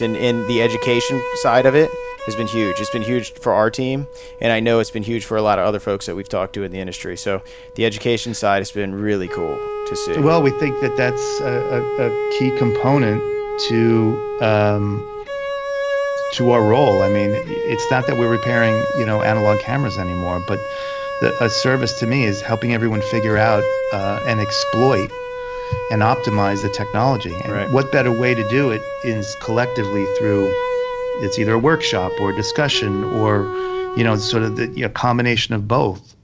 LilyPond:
\new Staff \with { instrumentName = "violin" } { \time 4/4 \tempo 4 = 55 b'2 cis''4 b'4~ | b'1~ | b'8 gis'2.~ gis'8~ | gis'2 cis''4 c''4 |
ais'8 cis''4 c''8 cis''2~ | cis''4 c''4 cis''4 b'4~ | b'4 cis''2 b'4~ | b'4 ais'4 fis'2 | }